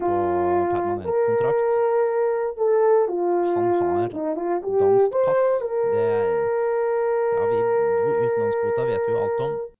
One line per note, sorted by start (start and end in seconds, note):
0.00 1.02 F4
1.04 2.57 A#4
2.57 3.07 A4
3.07 4.10 F4
4.13 4.35 D#4
4.35 4.61 F4
4.62 5.11 G4
5.11 5.60 C5
5.60 9.71 A#4